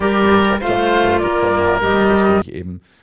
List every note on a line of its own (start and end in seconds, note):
0.00 0.60 G3
0.00 0.59 G4
0.00 0.60 A#4
0.00 0.59 D5
0.60 1.22 A3
0.60 1.80 F4
0.60 1.21 C5
0.60 1.18 F5
1.18 1.83 A#3
1.18 2.42 A#4
1.18 1.79 D5
1.80 2.42 G3
1.80 2.41 G4
1.80 2.42 D#5